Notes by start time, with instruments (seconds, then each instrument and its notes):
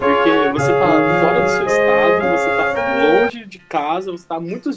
0.00 tuba C#4, trombone F4, horn G#4, trumpet C#5
0.29 trombone F#4
0.55 tuba C#3, trombone G#4, horn C#5, trumpet F5
0.83 tuba D#3
1.08 tuba F3
1.37 tuba F#3
1.65 tuba G#3, horn C5, trumpet D#5
2.19 tuba C#4, horn C#5, trumpet F5
2.74 tuba A#3, trombone A#4, trumpet G5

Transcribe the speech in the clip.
Porque você tá fora do seu estado, você tá longe de casa, você tá muitos